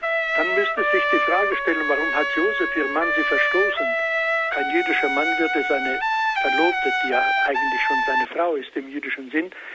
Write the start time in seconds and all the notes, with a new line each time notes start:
0.01 E5
0.76 D5
1.51 C#5
3.00 D5
3.76 E5
4.51 F#5
6.01 A5
6.36 G5
6.73 F#5
7.11 G5
7.53 A5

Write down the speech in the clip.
Dann müsste sich die Frage stellen, warum hat Josef, ihr Mann, sie verstoßen? Kein jüdischer Mann würde seine Verlobte, die ja eigentlich schon seine Frau ist im jüdischen Sinn,